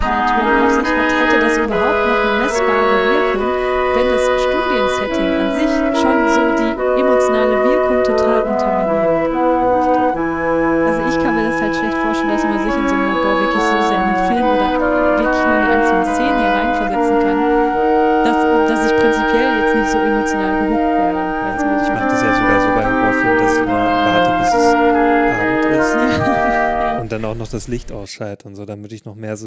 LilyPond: <<
  \new Staff \with { instrumentName = "flute" } { \time 4/4 \tempo 4 = 71 gis'4 dis''4 e''2 | dis''2 e''2 | dis''2 e''4 fis''4 | gis''1 |
fis''4. d''8 dis''8 f''4.~ | f''8 fis''4. g''2~ | g''8 f''8 g''2. | f''2 dis''2 | }
  \new Staff \with { instrumentName = "oboe" } { \time 4/4 dis'4 gis'4 b'4 cis''4 | b'2. ais'4 | b'1~ | b'2. cis''4~ |
cis''4 b'8 f'8 fis'4 b'4 | ais'1~ | ais'2 d''4 g'4 | c''4 ais'8 gis'4 f'8 g'4 | }
  \new Staff \with { instrumentName = "clarinet" } { \time 4/4 b8 cis'8 dis'4 gis'4 fis'4~ | fis'2 e'8 dis'8 e'4 | fis'2 b8 e'4 dis'8 | e'1~ |
e'4 dis'2. | d'4 dis'2.~ | dis'2 d'4 dis'4~ | dis'4 d'4 dis'4 ais4 | }
  \new Staff \with { instrumentName = "bassoon" } { \time 4/4 gis8 ais8 b8 ais8 gis4 ais4 | b2 cis'2 | b4. a8 gis8 e8 b4 | e2 e'8 dis'8 cis'8 b8 |
a8 fis8 b4. ais8 gis4 | ais4 dis2. | dis'4. d'8 c'8 b8 c'8 ais8 | gis8 f8 ais4 dis2 | }
>>